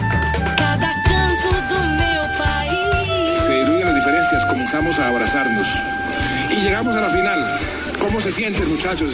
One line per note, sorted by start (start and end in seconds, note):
0.00 0.38 A5
0.38 0.76 G5
0.77 1.51 A5
1.51 2.64 G5
2.65 3.03 F5
3.07 3.81 E5
3.81 4.56 F5
4.56 6.84 G5
6.84 7.59 F5